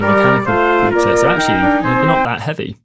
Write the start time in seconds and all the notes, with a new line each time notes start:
0.00 G3 G4 A#4 D5
0.45 A3 F4 C5 F5
0.91 A#3 A#4 D5
1.35 D#4 G5
1.61 D4
1.80 C4 C5 G#5
2.06 G5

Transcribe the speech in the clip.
of mechanical group sets, they're actually they're not that heavy.